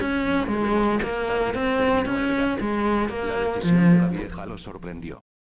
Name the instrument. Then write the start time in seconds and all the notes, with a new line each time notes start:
cello
0.00 C#4
0.47 G#3
1.02 A#3
1.54 C4
2.05 C#4
2.60 G#3
3.09 A#3
3.63 F3